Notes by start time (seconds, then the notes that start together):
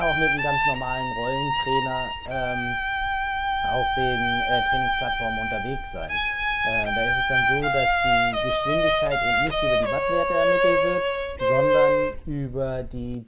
0.00 G5
0.38 A5
0.75 A#5
2.30 G5
6.08 G#5
6.85 G5
7.62 F5
8.33 D#5
9.11 F5
9.50 D#5
9.85 C#5
11.39 C5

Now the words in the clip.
auch mit einem ganz normalen Rollentrainer ähm, auf den äh, Trainingsplattformen unterwegs sein. Äh, da ist es dann so, dass die Geschwindigkeit eben nicht über die Wattwerte ermittelt wird, sondern über die